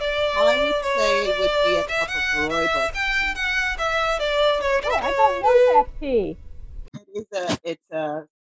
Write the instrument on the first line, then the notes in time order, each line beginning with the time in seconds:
violin
0.00 D5
0.82 C#5
1.24 D5
1.88 E5
2.07 F#5
2.49 E5
2.94 G5
3.35 F#5
3.78 E5
4.19 D5
4.61 C#5
4.83 D5
4.90 E5
5.02 C#5
5.43 B4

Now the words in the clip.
I would say it would be a cup of rooibos tea. Oh, I don't know that tea. It is a it's a